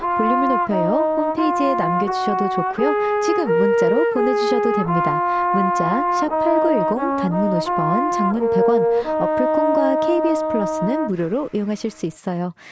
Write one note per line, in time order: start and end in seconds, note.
0.00 0.70 F4
0.70 1.36 D#4
1.36 2.06 F4
2.06 2.76 F#4
2.77 3.46 G#4
3.46 4.15 A#4
4.15 4.85 G#4
4.87 6.27 F4
6.29 6.95 D#4
6.95 7.30 C#4
7.30 7.65 D#4
7.65 8.35 F4
8.36 9.03 A#3
9.03 11.13 D#4